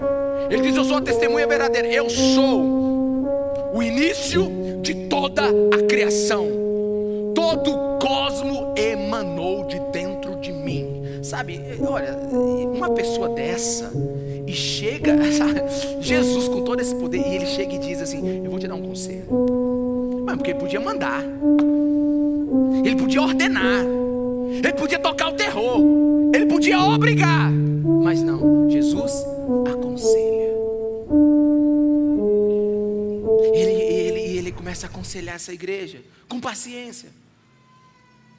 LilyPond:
\new Staff \with { instrumentName = "tuba" } { \time 4/4 \tempo 4 = 56 cis'8 c'8 ais4 c'4 cis'4 | fis4 gis2 cis'4~ | cis'2 cis4 cis'8 b8 | ais4 cis4 d'8 cis'8 b4 |
cis'4 fis4 b4 cis'4 | d'4 c'4 b4 cis'4 | d'4 d4 e'8 d'8 cis'8 b8 | a4 d'4 gis4 a4 | }